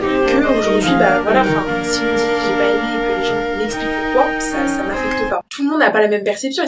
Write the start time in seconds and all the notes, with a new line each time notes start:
0.00 C4 D#4 G4 C5
0.23 A#3 D4
0.41 G#3 C4 C5 D#5
0.55 D4
0.61 G3 D#4 A#4
0.81 F3 G#4 F5
1.03 A#3 D4 A#4
1.23 G3 D#4 G5
1.47 D#3
1.65 A#3 D4 F5
3.67 D#4 G5
4.51 C#4
4.92 C4 C5 G#5